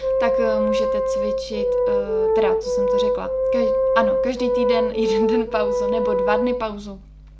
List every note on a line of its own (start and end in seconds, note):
0.00 1.44 C5
1.51 2.05 B4
2.05 2.62 A4
2.62 3.20 B4
3.22 4.35 C5
4.35 4.91 B4
4.91 5.46 A4
5.46 6.62 B4